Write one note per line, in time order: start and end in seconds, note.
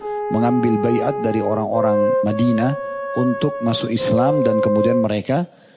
0.00 1.69 G#4
1.71 2.26 C5
2.26 3.96 C#5
3.96 5.10 C5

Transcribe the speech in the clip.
mengambil bayat dari orang-orang Madinah untuk masuk Islam dan kemudian mereka